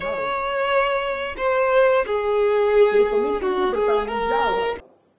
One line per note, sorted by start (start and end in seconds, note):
0.00 1.35 C#5
1.37 2.05 C5
2.06 3.41 G#4
3.41 3.74 F#4
3.74 4.07 G#4
4.07 4.75 A#4